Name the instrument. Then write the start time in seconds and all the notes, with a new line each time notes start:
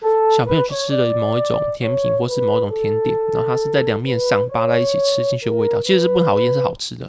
horn
0.01 A4
0.45 B4
0.69 C#5
0.89 D5
1.80 C#5
2.27 B4
2.68 A4
4.05 B4
4.48 C#5
5.41 A#4
5.85 B4